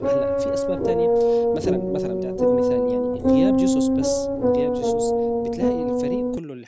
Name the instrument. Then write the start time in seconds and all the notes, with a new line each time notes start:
tuba
0.02 C#4
0.83 A#3
1.64 F#3
2.38 B3
3.23 C4
4.00 C#4
4.41 B3
4.81 A#3
5.60 B3